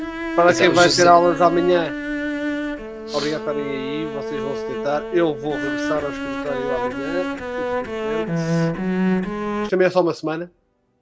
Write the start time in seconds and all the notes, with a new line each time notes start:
0.00 E4
0.93 C#4
1.85 D4
2.77 A3
5.50 D4
6.01 C#4
6.46 B3
6.91 C#4
7.38 B3
7.85 A3
8.27 E3
8.77 F#3
9.24 G#3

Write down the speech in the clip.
Para quem vai José- ter aulas amanhã, obrigado por estarem aí. Vocês vão se deitar. Eu vou regressar ao escritório amanhã, infelizmente. Isto também é só uma semana.